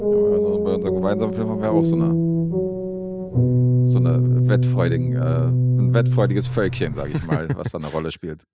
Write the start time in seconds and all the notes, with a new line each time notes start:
0.00 G#3
0.85 F#3
1.67 E3
2.50 F#3
3.34 B2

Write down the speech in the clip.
Ja, bei unserem gemeinsamen Film haben wir auch so eine so eine wettfreudigen, äh, ein wettfreudiges Völkchen, sag ich mal, was da eine Rolle spielt.